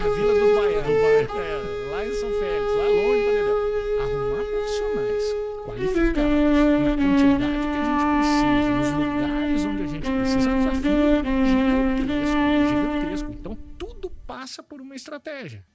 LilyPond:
\new Staff \with { instrumentName = "viola" } { \time 4/4 \tempo 4 = 144 gis'2 a'4 gis'4~ | gis'1~ | gis'1~ | gis'4.~ gis'16 fis'8 e'8 d'4~ d'16~ |
d'8. cis'4 d'2~ d'16~ | d'1 | c'2 d'4 c'4~ | c'4 d'2. | }